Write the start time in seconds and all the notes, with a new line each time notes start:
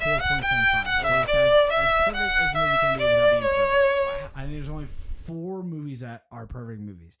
0.00 E5
0.19 F#5
0.41 G5
0.85 F#5
1.03 E5
1.27 D5
1.70 E5
2.13 F#5
2.54 E5
2.98 D5
3.41 C#5